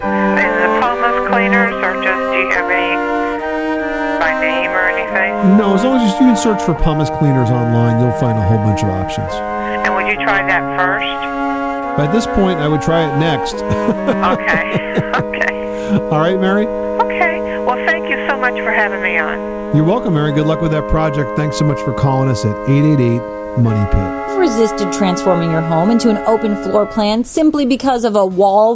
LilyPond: <<
  \new Staff \with { instrumentName = "flute" } { \time 4/4 \tempo 4 = 71 g''4 d''4 dis''4 f''4 | g''2 f''2 | g''2. fis''4 | f''2. g''4 |
gis''1~ | gis''1~ | gis''1 | e''1 | }
  \new Staff \with { instrumentName = "flute" } { \time 4/4 b'8 c''8 d''8 b'8 c''4 ais'4~ | ais'4 c''2 ais'4~ | ais'2. c''4 | gis'2. ais'4 |
b'8 cis''4 b'2~ b'8~ | b'1 | c''1 | gis'1 | }
  \new Staff \with { instrumentName = "trombone" } { \time 4/4 d'4 g'2 f'4 | dis'2. d'4 | dis'1 | cis'1 |
dis'1~ | dis'1~ | dis'1 | cis'1 | }
  \new Staff \with { instrumentName = "cello" } { \time 4/4 g8 a8 b8 g8 c'4 d'4 | dis'8 d'8 c'8 ais8 gis4 ais4 | dis2. gis4 | cis4 cis'4 b4 ais4 |
gis8 g8 gis2.~ | gis1~ | gis1 | cis'1 | }
>>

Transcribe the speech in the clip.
And the pumice cleaners are just, do you have any by name or anything? No, as long as you, you can search for pumice cleaners online, you'll find a whole bunch of options. And would you try that first? At this point, I would try it next. Okay. All right, Mary? okay. Well, thank you so much for having me on. You're welcome, Mary. Good luck with that project. Thanks so much for calling us at 888 Money Pit. You've resisted transforming your home into an open floor plan simply because of a wall